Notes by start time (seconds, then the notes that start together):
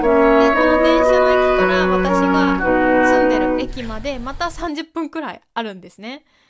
0.00 A#3 C#4 C#5 E5
0.53 B3 D#4 D#5
0.77 E4
1.05 F#4 B4
1.58 F#3 C#5
2.08 C#4 A#4
2.58 B2 D#4 F#4 B4